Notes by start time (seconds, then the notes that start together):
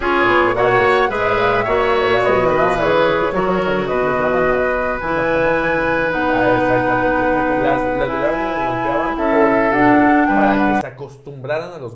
0.00 C#4 F4 G#4 C#5
0.26 B3
0.54 A#3 F#4 C#5 F#5
1.09 G#3 G#4 B4 E5
1.64 A#3 F#4 C#5
2.22 B3 D#5
2.49 B4
2.79 E3 G#4 C#5
3.32 F#3 F#4 A#4
3.86 B2 B4 D#5
5.00 E3 E4 G#5
6.09 B3 D#4 F#5
8.05 E4 G#5
9.17 C#4 A4 E5
9.71 D4 F#5
10.26 G3 B4 G5
10.57 F#5